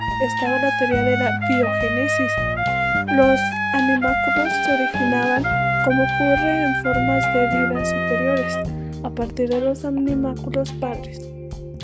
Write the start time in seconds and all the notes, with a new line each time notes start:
0.00 A#5
0.46 G#5
0.91 F#5
1.40 F5
1.62 D#5
2.56 F5
3.07 G5
3.51 G#5
4.01 F5
4.45 G5
4.92 G#5
5.43 F5
5.89 G5
6.83 F5
7.74 D#5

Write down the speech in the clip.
estaba la teoría de la biogénesis. Los animáculos se originaban como ocurre en formas de vida superiores, a partir de los animáculos padres.